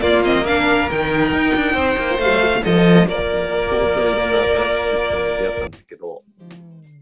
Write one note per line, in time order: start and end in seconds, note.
0.00 0.22 A#3
0.00 0.89 A#3
0.00 0.44 F4
0.00 0.22 D5
0.23 0.45 C4
0.23 0.46 D#5
0.44 0.89 D4
0.44 1.73 A#4
0.44 0.89 F5
0.90 1.32 D#3
0.90 2.21 D#4
0.90 2.20 G5
1.32 1.54 D#4
1.55 1.74 D4
1.73 1.95 C4
1.73 2.60 C5
1.97 2.18 A#3
2.18 2.61 A3
2.18 5.67 F4
2.18 2.63 F5
2.64 3.07 F3
2.64 3.07 A4
2.64 3.07 D#5
3.07 5.67 A#3
3.07 5.67 A#4
3.07 5.67 D5